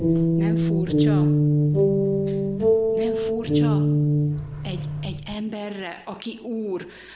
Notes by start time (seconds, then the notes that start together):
0.00 E3
0.89 D3
1.74 G3
2.60 A3
3.47 D3